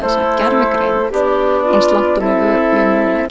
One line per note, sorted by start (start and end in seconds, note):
0.00 1.09 A3
0.00 1.10 E4
0.00 1.10 A4
0.00 1.10 C5
1.10 2.20 B3
1.10 2.19 D4
1.10 1.64 G4
1.10 2.19 D5
1.64 2.18 F4
2.18 3.29 C4
2.18 3.27 E4
2.18 3.28 A4
2.18 3.28 E5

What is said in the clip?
þessa gerfigreind eins langt og við, við mögulega